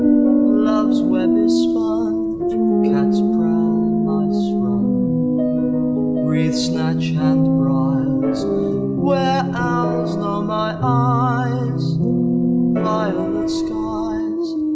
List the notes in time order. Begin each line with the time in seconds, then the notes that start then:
0.00 D4
1.19 E4
2.39 F4
4.79 B3
7.17 C4
8.39 G3
8.96 F3
9.58 E3
10.81 C3
11.99 F3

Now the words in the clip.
Love's web is spun, cats prowl, mice run, wreaths snatch and briars, where owls know my eyes, violet skies